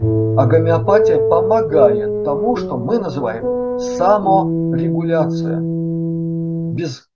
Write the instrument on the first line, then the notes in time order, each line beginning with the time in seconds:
tuba
0.00 A2
0.85 A3
1.69 G#3
2.54 F#3
3.41 B3
4.23 E3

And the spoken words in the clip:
А гомеопатия помогает тому, что мы называем саморегуляция, без